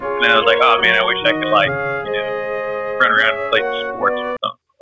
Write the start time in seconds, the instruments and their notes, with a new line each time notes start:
0.00 tuba C#4, trombone F4, horn G#4, trumpet C#5
0.41 tuba A#3, horn A#4
0.77 tuba F#3, trombone F#4
1.21 tuba D#3, trumpet D#5
1.40 horn C5
1.60 tuba C#3, trombone G#4, horn C#5
1.66 trumpet F5
2.03 tuba G#3, horn C5, trumpet D#5
3.15 tuba C#4, horn C#5, trumpet E5
3.54 tuba A#3, trombone F#4, trumpet F#5
3.98 tuba B3, horn B4, trumpet D5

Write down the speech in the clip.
and then I was like, oh man, I wish I could like you know run around and play sports with them.